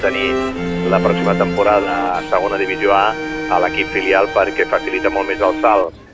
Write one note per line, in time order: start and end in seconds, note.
0.00 1.59 C4
0.00 0.54 C4
0.00 0.54 G4
0.00 0.53 E5
0.54 1.60 F3
0.54 1.60 A4
0.54 2.12 F5
1.59 2.13 A#3
1.59 2.12 D4
1.59 5.84 A#4
2.12 4.78 D#3
2.12 5.84 D#4
2.12 5.84 G5
4.78 5.84 D#4